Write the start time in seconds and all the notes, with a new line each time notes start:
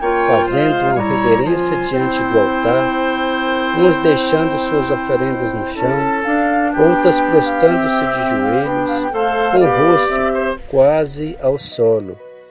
0.00 A#3 F4 C#5 G5
0.46 G#3 C5 F5
0.94 G3 E4 C#5 A#5
1.43 F3 F4 C5 G#5
1.90 C4 E4 G5
5.75 C#4 A4 A5
6.24 D4 F5
6.72 B3 G4 G5
7.45 F5
7.65 C4 E5
8.40 F5
8.62 B3 D4 G5
8.87 F5
9.03 G5
9.10 A3 A4 C5 F5
9.60 B3 G4 D5
10.08 C4 E5
10.33 C5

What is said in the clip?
fazendo uma reverência diante do altar, umas deixando suas oferendas no chão, outras prostrando-se de joelhos, com o rosto quase ao solo,